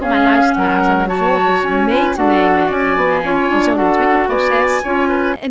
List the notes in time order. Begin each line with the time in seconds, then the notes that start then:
0.00 C#4 G#4 F5
0.53 F#3 A#4 F#5
1.06 F#4 C#5 A5
1.62 C#4 G#5
1.89 F4 B4
2.15 D4 F#4 A4 F#5
2.66 C#4 D5 G#5
2.96 B3
3.23 C#4 F4 C#5
3.49 D4
3.74 F#4 A4 F#5
4.27 B3 D5 G#5
4.83 C#4 F4 C#5
5.08 B4